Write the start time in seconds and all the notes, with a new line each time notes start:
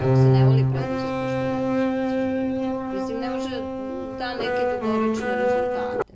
0.00 C3
0.79 C4
4.43 B3
4.81 A3
5.19 B3